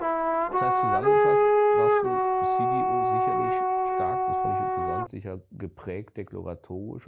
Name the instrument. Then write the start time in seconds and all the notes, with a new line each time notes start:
trombone
0.00 E4
0.52 F#4
1.03 G#4
2.03 F#4